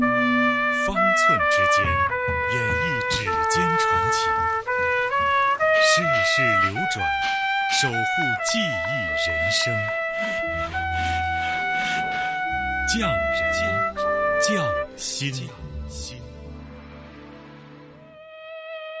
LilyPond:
\new Staff \with { instrumentName = "trumpet" } { \time 4/4 \tempo 4 = 129 d''2 e''4 d''4 | cis''8 b'2~ b'8 a'4~ | a'2 b'4 cis''4 | dis''4 e''4. fis''8 g''4~ |
g''4 fis''4 e''2~ | e''2. fis''4~ | fis''1 | e''2 d''2 | }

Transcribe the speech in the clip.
方寸之间，演绎指尖传奇；世事流转，守护记忆人生。匠人匠心。